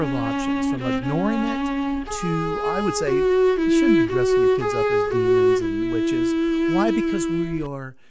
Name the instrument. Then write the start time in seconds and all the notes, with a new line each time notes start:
viola
0.00 C#4
0.80 C4
1.01 C#4
2.06 G#4
3.07 F#4
3.57 E4
4.08 F#4
4.60 G#4
5.10 F#4
5.60 E4